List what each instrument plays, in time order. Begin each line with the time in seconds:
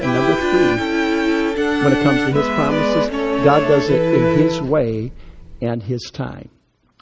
0.00 cello E4, viola G4, violin B4 G5
0.40 cello D4, viola F4
0.76 cello C#4, viola E4, violin A4
1.55 viola D4, cello D4, violin F#5
2.31 cello G#3, viola B3, violin B4 E5
2.70 violin D5
3.08 cello A3, viola C#4, violin A4 C#5
3.49 viola D4
3.88 cello E3, viola E4, violin B4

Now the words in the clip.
And number three, when it comes to His promises, God does it in His way and His time.